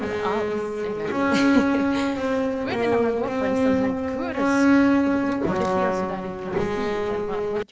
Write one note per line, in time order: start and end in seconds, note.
0.00 1.09 G#3
1.11 2.15 C#4
2.15 2.70 C4
2.71 3.25 A#3
3.25 4.33 C4
4.33 5.42 C#4
5.45 6.55 F#3
6.57 7.63 G#3